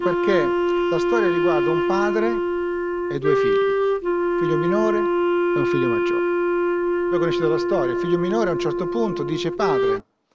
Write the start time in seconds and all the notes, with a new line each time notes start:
0.00 F4
3.21 G4
4.01 F4
9.58 G4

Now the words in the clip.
perché la storia riguarda un padre e due figli, figlio minore e un figlio maggiore. Voi conoscete la storia, il figlio minore a un certo punto dice padre,